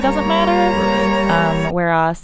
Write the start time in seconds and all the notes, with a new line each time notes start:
0.00 G3 A#3 C#5 A#5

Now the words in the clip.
doesn't matter. Right. Um, whereas